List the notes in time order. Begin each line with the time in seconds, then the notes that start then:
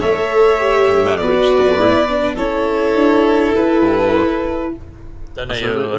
0.00 A3 A4 C#5 E5
0.58 G4
1.16 B3 B4 D5
1.23 F#4
1.77 E4
2.08 D4
2.34 C#4 E4 A4 C#5
2.94 D4
3.55 E4 B4